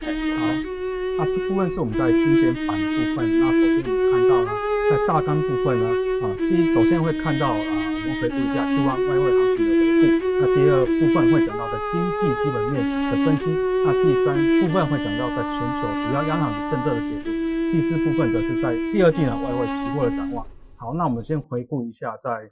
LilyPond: \new Staff \with { instrumentName = "viola" } { \time 4/4 \tempo 4 = 94 dis'4 fis'2 e'4 | dis'4 e'4 fis'4 gis'4 | fis'2 e'4 dis'4~ | dis'4 cis'4 fis'4 e'4 |
fis'4 e'4 gis'2 | cis'4 fis'4. e'8 d'4~ | d'2. e'4~ | e'2 cis'2 | }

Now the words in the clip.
好，那这部分是我们在精简版的部分。那首先我们看到呢，在大纲部分呢，啊，第一首先会看到啊，我们回顾一下 Q1 外汇行情的回顾。那第二部分会讲到在经济基本面的分析。那第三部分会讲到在全球主要央行的政策的解读。第四部分则是在第二季呢外汇期货的展望。好，那我们先回顾一下，在